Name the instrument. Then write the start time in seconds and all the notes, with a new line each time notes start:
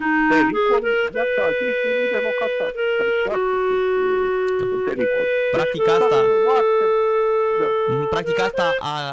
clarinet
0.00 D#4
0.52 G#4
0.81 A#4
1.13 B4
2.74 A#4
3.30 F#4
4.96 B4
5.76 A4
8.23 A#4
8.53 C5